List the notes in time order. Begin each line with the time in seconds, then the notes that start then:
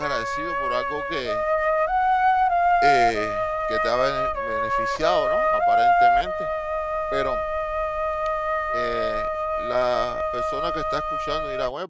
0.00 C#5
1.24 D#5
1.86 F#5
2.49 F5
3.13 D#5
4.34 C#5
4.99 D#5
5.60 F5
6.23 D#5